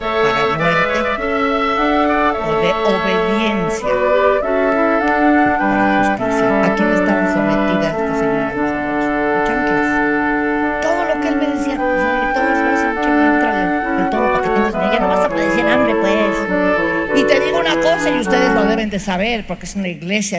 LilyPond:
<<
  \new Staff \with { instrumentName = "flute" } { \time 4/4 \tempo 4 = 102 e''2. fis''4 | e''2~ e''8 d''4 e''8~ | e''8 fis''4 g''4 e''4 d''8 | e''2~ e''8 fis''4.~ |
fis''1 | g''2 fis''2~ | fis''4 e''8 d''8 cis''8 d''8 cis''4 | d''8 cis''8 b'2 a'4 | }
  \new Staff \with { instrumentName = "oboe" } { \time 4/4 cis''4 d''8 cis''16 d''16 e''4. d''8 | cis''2~ cis''8 b'4 a'8~ | a'4. b'4 a'4.~ | a'8 b'4 a'2~ a'8~ |
a'1 | b'4 a'2. | d''8 cis''8 b'8 a'8 gis'4 a'4~ | a'2 gis'4 fis'4 | }
  \new Staff \with { instrumentName = "clarinet" } { \time 4/4 a'4 b'4 a'2~ | a'2~ a'8 fis'8 g'8 fis'8 | e'8 d'2 cis'4 d'8~ | d'4. cis'4 d'4.~ |
d'1~ | d'4 e'4 d'4. e'8 | fis'4 b4 e'2 | d'8 e'8 fis'4 e'8 d'8 cis'4 | }
  \new Staff \with { instrumentName = "bassoon" } { \time 4/4 a4 gis4 cis'4 d'4 | a2~ a8 b4 cis'8~ | cis'8 d'4 g4 a8 g8 fis8~ | fis8 g4 a4 d4.~ |
d2 d'4 cis'4 | b4 cis'4 d'4. cis'8 | b8 a8 gis8 fis8 e4 a8 gis8 | fis8 e8 d4 e4 fis4 | }
>>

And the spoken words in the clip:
para muerte o de obediencia para justicia. ¿A quién estaba sometida esta señora, mis amores? Al chanclas. Todo lo que él me decía, pues órale, todos lo hacen, échale, entra al, toro para que tengas dinero. Ya no vas a padecer hambre, pues. Y te digo una cosa y ustedes lo deben de saber porque es una iglesia